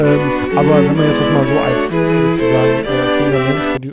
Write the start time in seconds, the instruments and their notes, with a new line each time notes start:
0.00 cello B3, viola D4, violin F#4 B4
0.50 cello F#3, viola C#4, violin A4
0.95 cello G#3, viola B3, violin E4 D5
1.42 cello A3, viola C#4, violin C#5
1.66 viola D4, violin F#4
1.89 cello E3, viola E4, violin G#4 B4
2.37 cello A3, violin A4 C5
2.83 cello B3, viola D4, violin G4 D5
3.32 cello C4, viola C4, violin E5
3.54 cello B3, viola D4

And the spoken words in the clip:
Ähm, aber wenn man jetzt das mal so als äh, sozusagen äh, Fundament für die,